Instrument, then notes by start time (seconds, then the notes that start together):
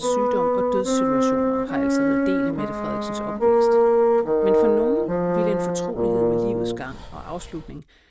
bassoon
0.00 B3
0.83 C4
1.67 C#4
2.57 G#3
3.39 A#3
4.24 D#3
5.07 F3
5.94 A#2